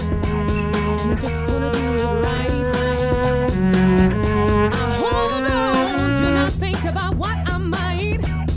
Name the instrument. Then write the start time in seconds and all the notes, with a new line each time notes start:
cello
0.00 G#3
1.19 A#3
2.37 B3
3.51 F#3
4.13 G#3
4.71 A#3
5.29 C4
5.89 C#4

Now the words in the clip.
And I just wanna do it right. I hold on, do not think about what I might.